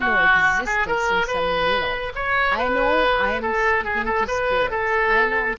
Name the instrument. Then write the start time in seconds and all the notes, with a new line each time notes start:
oboe
0.00 F#4
0.65 G#4
0.87 A#4
1.27 B4
2.15 C#5
2.58 B4
3.41 A4
3.84 G#4
4.04 A4
4.27 B4
4.70 A4